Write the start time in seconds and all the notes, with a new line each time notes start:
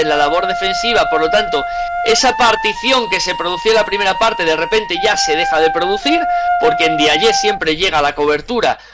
0.00 F5
2.18 A5
2.74 A#5
4.93 G5
6.00 F5
7.08 G5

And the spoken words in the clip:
en la labor defensiva, por lo tanto, esa partición que se producía en la primera parte de repente ya se deja de producir, porque en Ndiaye siempre llega la cobertura